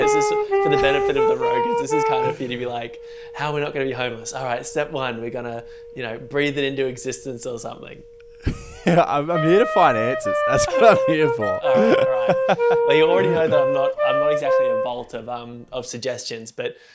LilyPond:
\new Staff \with { instrumentName = "saxophone" } { \time 4/4 \tempo 4 = 129 gis'4 g'4. a'8 ais'4 | a'4 ais'2.~ | ais'1~ | ais'1~ |
ais'1 | dis''2 d''4 c''4 | ais'8 dis''8 c''2 ais'4~ | ais'4 c''4 d''4 c''4 | }